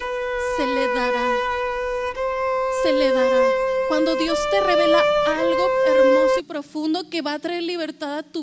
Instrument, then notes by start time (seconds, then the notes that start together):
violin
0.00 B4
2.15 C5
4.27 D5
5.37 C5